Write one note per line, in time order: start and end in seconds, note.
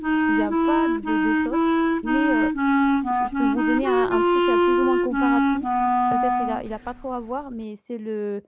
0.00 0.48 D#4
0.48 0.98 E4
1.03 1.49 D#4
1.49 2.00 E4
2.03 2.53 D#4
2.53 3.03 C#4
3.03 3.28 B3
3.31 3.54 C#4
3.54 3.80 D#4
3.82 4.07 F#4
4.08 5.09 F4
5.09 5.60 C#4
5.60 6.61 B3